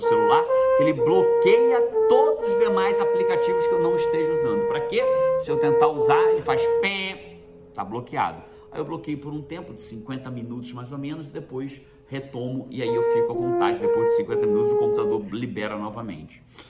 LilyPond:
\new Staff \with { instrumentName = "horn" } { \time 4/4 \tempo 4 = 126 ais'4 c''4 ais'2 | a'4 ais'2.~ | ais'2~ ais'8 c''4 ais'8~ | ais'8 a'4 ais'4 gis'4.~ |
gis'1~ | gis'1~ | gis'2. ais'4 | f'4 ais'4 gis'2 | }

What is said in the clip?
celular, que ele bloqueia todos os demais aplicativos que eu não esteja usando. Para quê? Se eu tentar usar, ele faz pé, tá bloqueado. Aí eu bloqueio por um tempo de 50 minutos mais ou menos, depois retomo e aí eu fico à vontade. Depois de 50 minutos o computador libera novamente.